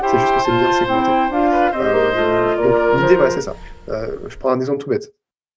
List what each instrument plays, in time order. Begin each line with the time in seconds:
0.00 bassoon E4, clarinet G4, oboe C5, flute G5
0.43 clarinet F4, bassoon F4, flute A5
0.87 bassoon C4, clarinet E4, flute G5
1.29 bassoon D4, clarinet F4, flute F5
1.51 oboe B4
1.71 bassoon C4, clarinet G4, oboe C5, flute D#5
1.91 bassoon A#3
2.13 bassoon A3, clarinet F4
2.56 bassoon A#3, oboe A#4, flute D5
2.98 bassoon F3, flute C5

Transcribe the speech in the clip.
C'est juste que c'est bien segmenté. Euh, donc, l'idée, voilà, c'est ça. je prends un exemple tout bête.